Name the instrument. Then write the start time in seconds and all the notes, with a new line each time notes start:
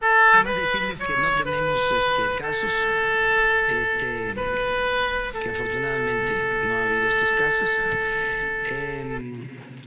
oboe
0.01 A4
0.44 B4
0.99 C#5
1.45 B4
2.42 A4
4.36 B4
5.33 A4